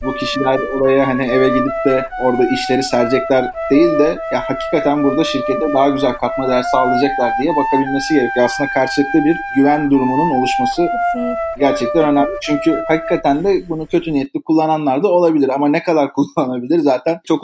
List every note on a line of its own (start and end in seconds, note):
0.01 0.82 D5
0.82 1.24 C#5
1.26 1.67 D5
1.67 2.08 E5
2.09 2.89 F#5
2.89 3.31 E5
3.32 3.53 F#5
3.53 3.72 E5
3.72 4.14 D5
4.14 4.94 E5
4.94 6.19 D5
6.23 6.62 E5
6.62 7.02 F5
7.02 7.43 G5
7.47 7.84 A5
7.84 9.91 G5
9.93 10.32 A5
10.32 10.74 G5
10.75 11.15 F5
11.15 11.56 E5
11.58 12.41 D5
12.43 13.26 E5